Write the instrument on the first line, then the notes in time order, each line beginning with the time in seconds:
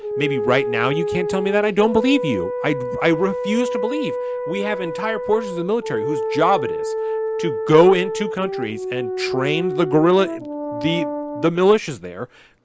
horn
0.00 G#4
1.76 B4
5.80 A4
8.39 G4
8.68 F#4
10.15 E4
10.39 D4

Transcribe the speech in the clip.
Maybe right now you can't tell me that. I don't believe you. I I refuse to believe. We have entire portions of the military whose job it is to go into countries and train the guerrilla the the militias there